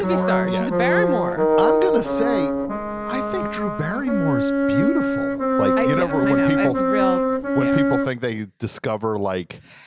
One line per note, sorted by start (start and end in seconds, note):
0.02 0.69 F#3
0.69 1.35 F3
1.35 2.03 D#3
2.03 2.68 C#3
2.68 4.03 G#3
4.05 5.38 C#4
5.38 6.06 C4
6.06 6.72 C#4
6.72 7.40 C4
7.42 8.06 C#4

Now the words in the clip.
a movie star. Yeah. She's a Barrymore. I'm gonna say, I think Drew Barrymore's beautiful. Like I- you know, yeah, I when know. people real. when yeah. people think they discover like